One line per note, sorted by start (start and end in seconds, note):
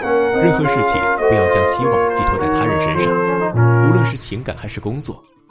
0.00 0.32 A#3
0.00 0.32 C#4
0.00 0.59 A#4
0.00 0.61 F#5
0.32 0.62 C4
0.32 0.61 D#4
0.62 1.18 C#4
0.62 1.21 F4
0.62 0.91 G#4
0.62 1.17 F5
0.91 1.18 A#4
1.17 1.77 A3
1.17 1.48 F#4
1.17 1.77 C5
1.17 1.76 D#5
1.48 2.36 F4
1.77 2.38 A#3
1.77 2.94 A#4
1.77 2.09 C#5
2.09 2.38 C5
2.38 2.93 D#3
2.38 2.67 F#4
2.38 2.94 C#5
2.67 2.96 D#4
2.93 3.52 F3
2.93 3.25 C4
2.93 3.52 A4
2.93 3.53 C5
3.25 3.39 C#4
3.39 3.54 D#4
3.52 4.11 A#2
3.52 4.14 C#4
3.52 4.11 F4
3.52 4.15 A#4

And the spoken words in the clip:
：“任何事情不要将希望寄托在他人身上，无论是情感还是工作，